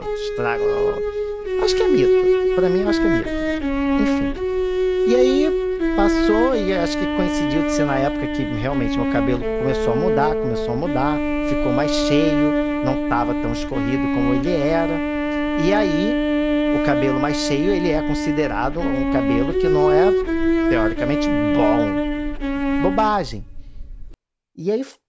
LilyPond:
\new Staff \with { instrumentName = "viola" } { \time 4/4 \tempo 4 = 83 gis'2 fis'2 | e'8 dis'8 cis'4 fis'2 | e'4 d'2. | cis'4 a2 d'4~ |
d'2. cis'4 | d'1~ | d'2 cis'4 fis'4 | e'4 d'2 cis'4 | }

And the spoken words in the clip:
estraga. Acho que é mito. Para mim, acho que é mito. Enfim. E aí passou e acho que coincidiu de ser na época que realmente meu cabelo começou a mudar, começou a mudar, ficou mais cheio, não estava tão escorrido como ele era. E aí o cabelo mais cheio, ele é considerado um cabelo que não é teoricamente bom. Bobagem. E aí